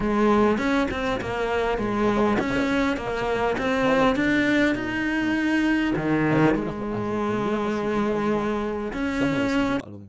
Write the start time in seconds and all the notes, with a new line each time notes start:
0.00 G#3
0.58 C#4
0.90 C4
1.20 A#3
1.78 G#3
2.39 C#4
2.96 A#3
3.58 C4
4.15 D4
4.75 D#4
5.95 D#3
6.54 G#3
8.92 C#4